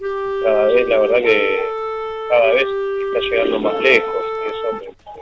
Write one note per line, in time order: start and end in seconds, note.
0.00 1.20 G4
1.23 2.41 A4
2.41 3.61 G4
3.61 4.81 A4